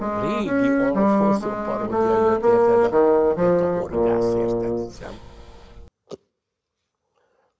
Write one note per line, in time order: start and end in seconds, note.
0.00 0.44 G#3
0.44 0.93 C#4
0.94 1.39 G3
1.39 1.88 G#3
1.91 2.40 A3
2.41 2.90 A#3
2.91 3.36 D#3
3.36 3.84 F3
3.90 4.88 A#2